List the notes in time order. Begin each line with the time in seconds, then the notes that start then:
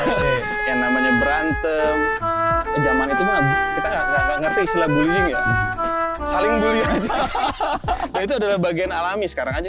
0.00 B4
0.40 G#4
1.77 A4
2.20 E4
2.65 A4
3.08 G4
3.96 F#4
4.42 G4
4.65 A4
4.87 B4
5.06 G4
5.32 F#4
5.76 E4
6.18 D4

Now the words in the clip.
Oke. yang namanya berantem zaman itu mah kita nggak ngerti istilah bullying ya. Hmm. saling bully aja. Dan itu adalah bagian alami sekarang aja.